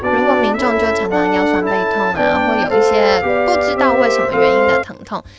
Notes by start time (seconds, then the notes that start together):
0.00 B3 D4 F#4 D5
0.54 C#4 E4 A4 E5
1.09 D4 F#5
1.61 C#4 E4 A5
2.15 B3 D4 D5 G5
2.68 A3 A4 C5 F5
3.22 B3 G4 D5
3.76 C4 C5 E5
4.02 A#3
4.30 A3 C4 F5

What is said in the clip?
如果民众就常常腰酸背痛啊，或有一些不知道为什么原因的疼痛，